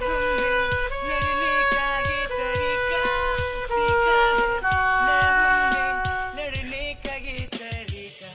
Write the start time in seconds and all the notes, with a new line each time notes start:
0.00 B4
0.90 C#5
2.29 B4
3.69 A#4
4.62 F#4